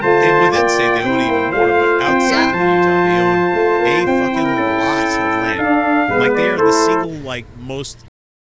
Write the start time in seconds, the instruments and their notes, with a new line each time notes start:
0.00 tuba A3, saxophone F4, trumpet C5 A5
0.51 tuba A#3, trumpet D5 G5
1.03 tuba C4, saxophone E4, trumpet C5
1.28 tuba A#3
1.51 tuba A3, saxophone F4, trumpet F5
2.04 tuba C4, trumpet G5
2.30 saxophone E4
2.51 tuba F3, saxophone F4, trumpet A5
3.53 tuba A3
3.79 tuba A#3
4.06 tuba C4, trumpet G5
4.28 saxophone E4
4.44 trumpet A#4
4.55 tuba C#4, trumpet A4
5.57 tuba D4, saxophone D4, trumpet F5
6.09 tuba G#3, saxophone B3, trumpet B4
6.34 trumpet D5
6.57 tuba A3, saxophone E4, trumpet A4 C5